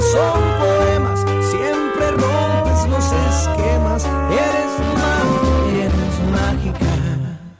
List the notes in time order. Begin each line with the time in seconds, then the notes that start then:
0.00 A#4
0.32 G#4
0.59 G4
2.32 D#4
2.89 C#4
3.43 D#4
4.00 C#4
5.17 C4